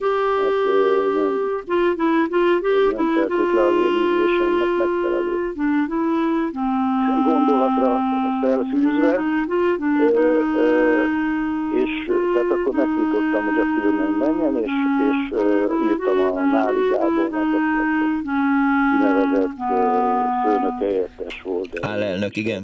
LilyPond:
\new Staff \with { instrumentName = "clarinet" } { \time 4/4 \tempo 4 = 92 g'2~ g'8 f'8 e'8 f'8 | g'8 e'8 f'2.~ | f'8 d'8 e'4 c'2~ | c'4. d'8 dis'8 f'8 d'8 dis'8~ |
dis'2~ dis'8 f'4 dis'8~ | dis'2~ dis'8 cis'4 dis'8 | e'8 fis'8 cis'8 fis'8 e'8 dis'4. | cis'2 b2 | }